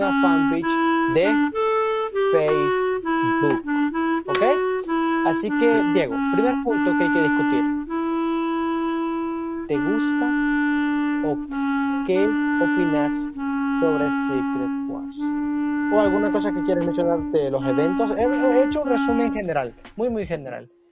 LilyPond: \new Staff \with { instrumentName = "clarinet" } { \time 4/4 \tempo 4 = 99 cis'4 e'4 d'8 a'4 g'8 | fis'4 e'4 d'8 e'8 fis'4 | e'4 d'4 cis'4 d'4~ | d'4 e'2. |
d'2. cis'4 | d'2 cis'2~ | cis'4 d'2.~ | d'4 cis'4 d'4 cis'4 | }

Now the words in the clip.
la fanpage de Facebook. ¿Ok? Así que, Diego, primer punto que hay que discutir. ¿Te gusta o qué opinas sobre Secret Wars? ¿O alguna cosa que quieres mencionar de los eventos? He, hecho un resumen general, muy, muy general.